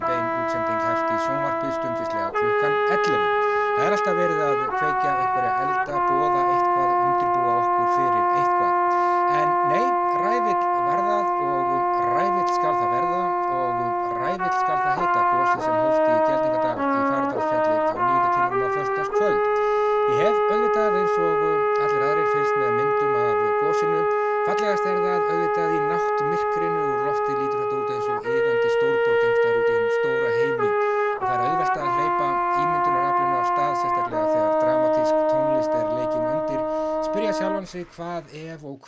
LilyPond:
\new Staff \with { instrumentName = "trombone" } { \time 4/4 \tempo 4 = 51 e'2 gis'2 | fis'4 f'2.~ | f'1~ | f'16 fis'8 f'8 dis'4 cis'8 dis'8 f'8 g'16~ |
g'16 gis'2.~ gis'8.~ | gis'1 | ais'2 gis'8 fis'8 f'4~ | f'4 dis'2. | }